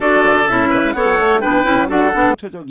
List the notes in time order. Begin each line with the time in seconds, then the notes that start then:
0.00 D4 F#4 A4 D5
0.48 C#4 E4 E5
0.69 B4
0.92 B3 A4 C#5 F#5
1.19 A3
1.40 B3 D4 B4 G5
1.63 C#4 E4
1.88 D4 F#4 A4 F#5
2.12 B3 D4